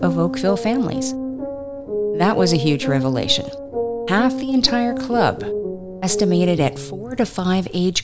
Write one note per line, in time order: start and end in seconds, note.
0.00 0.45 C4
0.45 0.91 A#3
0.91 1.37 C4
1.38 1.85 C#4
1.87 2.32 G#3
2.32 2.79 A#3
2.81 3.24 C4
3.24 3.71 C#4
3.72 4.16 A#3
4.16 4.63 C4
4.64 4.87 C#4
4.87 5.11 C4
5.13 5.37 A#3
5.38 5.61 G#3
5.61 6.07 F#3
6.07 6.54 G#3
6.56 7.02 C#3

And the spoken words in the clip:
of Oakville families. That was a huge revelation. Half the entire club estimated at four to five age